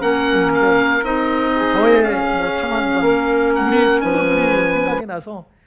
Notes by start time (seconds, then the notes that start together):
0.00 A#3 C#4 A#4 F#5
0.54 F5
1.02 C4 D#4 D#5
1.55 G#4
2.02 C#4 F5
3.01 A#3 A#4
3.55 F#5
4.00 F3 B4 G#5